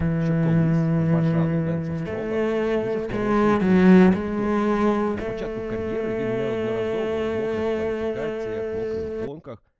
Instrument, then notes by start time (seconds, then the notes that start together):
cello
0.00 E3
2.05 A3
3.12 G#3
3.61 F#3
4.14 G#3
5.20 A3